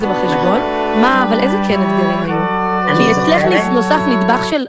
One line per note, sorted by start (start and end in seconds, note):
0.00 0.54 B3
0.00 1.71 D4
0.00 1.12 F#4
0.00 1.71 B4
0.54 1.11 A3
1.12 2.25 G3
1.12 2.26 G4
1.71 2.26 E4
1.71 2.28 C#5
2.26 4.53 F#3
2.26 3.95 F#4
2.26 2.82 A4
2.26 3.41 D5
2.82 3.38 B4
3.41 4.53 A4
3.41 4.53 C#5
3.95 4.52 E4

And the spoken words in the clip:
זה בחשבון. נכון. מה, אבל איזה כן אתגרים היו? אני זוכרת... כי אצלך נוסף נדבך של